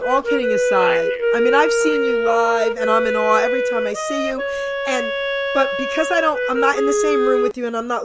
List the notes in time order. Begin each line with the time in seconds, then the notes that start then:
0.00 B4
0.24 A#4
0.40 B4
1.19 A#4
2.76 B4
3.93 D#5
4.37 C#5
6.33 B4
6.53 A#4
6.73 G#4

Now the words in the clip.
All kidding aside. Thank you. I mean, I've seen you live and I'm in awe every time I see you. And but because I don't I'm not in the same room with you and I'm not